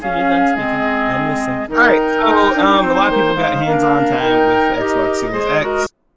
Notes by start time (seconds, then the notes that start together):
0.00 C#4 G#4 F5
0.55 G#3 C4 D#5
1.68 D#3 D#4 A#4 G5
2.23 D#4
2.53 D4
2.80 C4 C5
3.09 A#3
3.34 G#3 F5
3.65 A#3 D4 A#4
4.18 D#3 D#4 G5
4.75 D#4 G4 D#5
5.30 G#3 G#4 C5
5.60 F#4 A#4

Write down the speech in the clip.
till you're done speaking. I'm listening. All right, so um, a lot of people got hands-on time with the Xbox Series X,